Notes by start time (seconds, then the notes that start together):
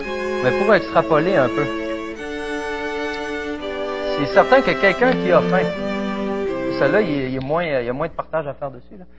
0.00 G#3 F#4 C5 G#5
0.71 A3 E4 C#5
2.15 D4 A4 F#5
3.58 B3 G4 D5
4.29 C4 E5
5.01 F3 A4 D5
5.37 B3
5.55 A3
5.73 G3 B3 G4
6.46 C3 E4 C5